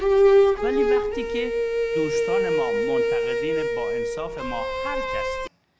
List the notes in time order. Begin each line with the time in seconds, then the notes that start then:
0.00 G4
0.57 G#4
1.12 A#4
4.38 C5